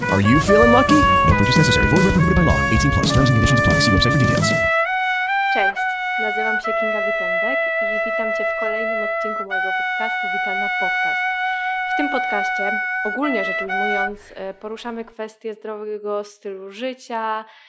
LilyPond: \new Staff \with { instrumentName = "trumpet" } { \time 4/4 \tempo 4 = 136 b'8 cis''8 d''4 cis''4 b'4~ | b'4 cis''2 d''4~ | d''2 e''4 fis''4 | g''4 fis''2 e''4~ |
e''1~ | e''4. fis''2~ fis''8~ | fis''1~ | fis''2 e''4 fis''4 | }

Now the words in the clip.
Are you feeling lucky? No purchase necessary. Void where prohibited by law. 18 plus. Terms and conditions apply. See website for details. Cześć, nazywam się Kinga Wittenbeck i witam Cię w kolejnym odcinku mojego podcastu Witalna Podcast. W tym podcaście, ogólnie rzecz ujmując, e, poruszamy kwestie zdrowego stylu życia,